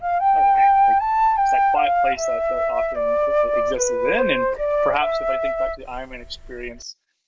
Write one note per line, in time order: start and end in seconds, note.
0.00 0.19 F5
0.19 0.99 G5
0.99 1.36 A5
1.36 1.75 G5
1.75 2.15 F5
2.16 2.95 E5
2.95 3.75 D5
3.76 4.16 B4
4.16 4.56 C5
4.57 4.97 D5
4.99 5.79 E5